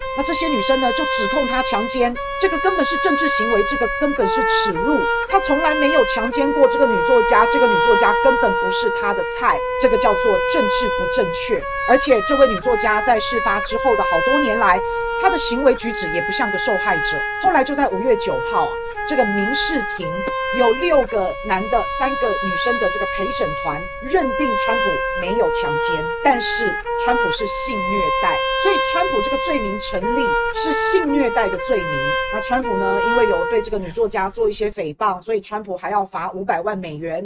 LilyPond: \new Staff \with { instrumentName = "oboe" } { \time 4/4 \tempo 4 = 57 c''2 cis''2 | a'8 ais'8 c''4 ais'2~ | ais'4 b'2 cis''8 dis''8 | gis'8 cis''8 c''4 ais'4 gis'4~ |
gis'4 ais'4 gis'4 c''4 | cis''2. c''4 | ais'4 gis'8 ais'8 c''2~ | c''8 ais'8 a'8 ais'8 c''4 ais'4 | }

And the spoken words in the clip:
那这些女生呢，就指控他强奸，这个根本是政治行为，这个根本是耻辱。他从来没有强奸过这个女作家，这个女作家根本不是他的菜，这个叫做政治不正确。而且这位女作家在事发之后的好多年来，她的行为举止也不像个受害者。后来就在五月九号啊，这个民事庭有六个男的、三个女生的这个陪审团认定川普没有强奸，但是。川普是性虐待，所以川普这个罪名成立是性虐待的罪名。那川普呢，因为有对这个女作家做一些诽谤，所以川普还要罚五百万美元。